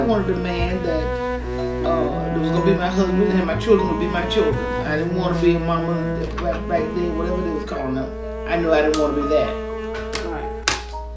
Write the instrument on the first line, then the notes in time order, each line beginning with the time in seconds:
cello
0.00 A#3
0.70 B3
1.43 B2
2.11 E3
2.82 F#3
3.47 G#3
4.20 A3
4.53 B3
4.85 E3
6.29 G#3
7.67 A3